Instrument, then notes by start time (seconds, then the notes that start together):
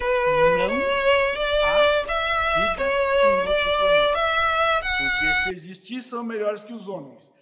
violin
0.00 B4
0.68 C#5
1.35 D5
2.08 E5
2.77 C#5
3.46 D5
4.14 E5
4.82 F#5